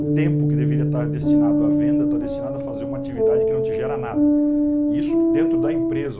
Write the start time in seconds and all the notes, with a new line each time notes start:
0.00 D3
1.22 D4
2.20 C#4
3.15 A3
4.12 D4
5.08 E4